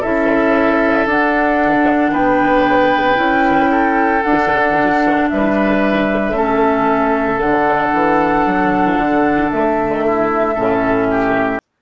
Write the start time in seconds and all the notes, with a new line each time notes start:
0.00 C#4 E4 A4 E5
1.06 D4 F#5
2.11 B3 B4 G5
3.14 C#4 E4
3.71 A4
4.22 D4 F#5
5.29 G3 B4 E5
6.31 A3 C#4 A4
7.39 D3 D4 F#5
7.93 E3
8.46 F#3
8.97 D3
9.50 A3 E5
10.05 E4
10.54 A2 C#4 A4
11.10 G4